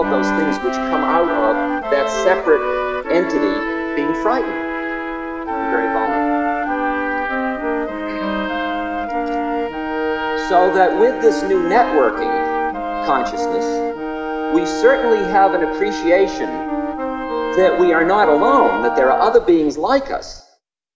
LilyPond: <<
  \new Staff \with { instrumentName = "flute" } { \time 4/4 \tempo 4 = 99 b'4 e''4. f''16 g''16 e''4 | d''4 cis''4 b'2~ | b'4 g''4 f''4 g''4 | dis''2 f''2 |
g''2. gis''4 | g''4 f''2 g''4~ | g''1~ | g''4 f''2 g''4 | }
  \new Staff \with { instrumentName = "oboe" } { \time 4/4 g'2. c''4 | b'4 a'2 gis'4~ | gis'4 a'2 g'4~ | g'4 c''2 ais'4~ |
ais'2. c''4 | g'4 c''4 ais'2~ | ais'1 | c''2 ais'2 | }
  \new Staff \with { instrumentName = "clarinet" } { \time 4/4 d'4 c'4 d'4 a'8 g'8 | fis'4 e'2.~ | e'2 d'2 | c'8 d'8 dis'2 d'4 |
dis'1~ | dis'2 d'4 dis'4~ | dis'1~ | dis'2 d'4 ais4 | }
  \new Staff \with { instrumentName = "bassoon" } { \time 4/4 g4 c'4 b4 a4 | b4 cis'8 d'8 e'2~ | e'4 cis'4 d'4 b4 | c'8 ais8 gis8 g8 gis4 ais4 |
dis2 dis'8 d'8 c'4 | ais4 gis4 ais4 dis4~ | dis2. dis'8 d'8 | c'8 ais8 gis4 ais4 dis4 | }
>>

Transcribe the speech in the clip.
of those things which come out of that separate entity being frightened and very vulnerable. So that with this new networking consciousness, we certainly have an appreciation that we are not alone, that there are other beings like us.